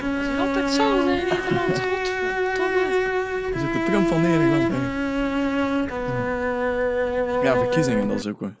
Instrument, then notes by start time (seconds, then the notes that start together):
cello
0.00 C#4
1.17 F#4
3.53 E4
4.71 C#4
5.89 B3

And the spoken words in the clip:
Dat is hier altijd hetzelfde in Nederland, godverdomme. Je zit de Trump van Nederland, hé. Oh. Ja, verkiezingen, dat is ook wel.